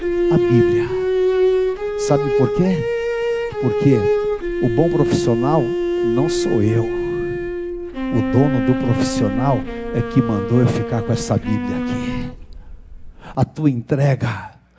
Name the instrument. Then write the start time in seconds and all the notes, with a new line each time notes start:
viola
0.00 F4
0.87 F#4
1.76 G#4
2.64 A#4
3.51 G#4
4.40 F4
7.93 C4
9.65 A#3
11.43 B3